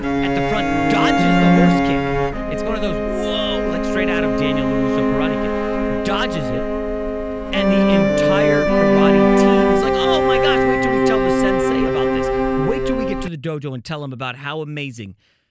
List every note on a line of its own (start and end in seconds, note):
0.00 0.57 C#3
0.00 2.31 C#4
0.00 8.65 G#4
0.00 2.32 F5
0.57 1.15 D#3
1.17 1.74 F3
1.74 2.32 C#3
2.32 7.52 G#3
2.32 8.66 C4
2.32 7.51 D#5
7.52 8.08 G3
7.52 9.83 D5
8.08 8.65 D3
8.65 9.81 G3
8.65 9.81 B3
8.65 13.28 G4
9.81 13.27 C3
9.81 13.27 C4
9.81 13.28 C5